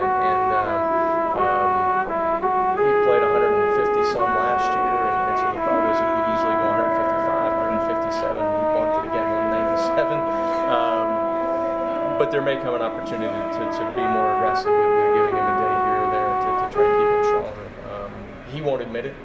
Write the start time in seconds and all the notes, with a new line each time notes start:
0.00 F#4
0.66 E4
1.37 F#4
2.08 E4
2.42 F#4
2.76 G#4
4.18 F#4
5.55 E4
8.35 D#4
9.05 E4
13.94 F#4
14.64 G#4
15.31 F#4
16.74 G#4